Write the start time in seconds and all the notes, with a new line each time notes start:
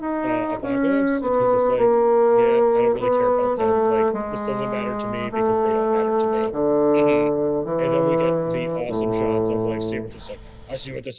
0.00 D#4
0.61 C#4
1.21 B3
1.77 A#3
2.99 B3
3.57 A3
4.12 G#3
5.31 A3
6.52 D3
7.64 E3
8.88 A2